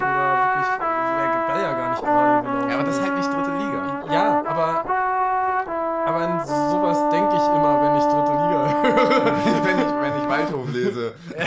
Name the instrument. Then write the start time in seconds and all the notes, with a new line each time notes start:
trombone
0.00 F#4
0.80 E4
2.04 D4
2.44 C#4
4.07 D4
4.44 E4
4.87 F#4
5.66 E4
6.47 D4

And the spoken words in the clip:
wo da wirklich, wo der Ball ja gar nicht gerade gelaufen Ja, aber das ist halt nicht dritte Liga. Ja, aber, aber an sowas denke ich immer, wenn ich dritte Liga höre. wenn, ich, wenn ich Waldhof lese.